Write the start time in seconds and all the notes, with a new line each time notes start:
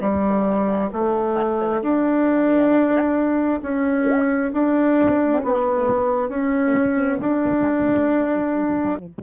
0.00 G3
0.92 A3
1.82 D4
3.62 C#4
4.52 D4
5.43 B3
6.28 C#4
7.20 D4